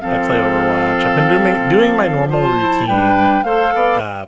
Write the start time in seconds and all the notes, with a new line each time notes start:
0.00 F3 C4 A4 F5
2.28 F4 C5 A5
2.59 E4
2.86 G3 D4 B4 G5
3.43 A3 A4 C5 F5
3.74 B3 D5